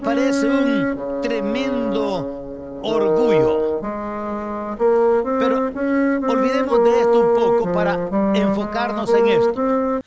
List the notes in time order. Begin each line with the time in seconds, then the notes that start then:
0.00 C#4
0.95 C#3
2.86 D#3
3.81 G#3
4.78 A#3
5.23 C4
5.74 C#4
6.20 C4
6.69 A#3
7.62 F3
8.10 G3
8.57 G#3
9.05 A#3
9.55 C4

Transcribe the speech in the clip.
parece, un tremendo orgullo. Pero olvidemos de esto un poco para enfocarnos en esto.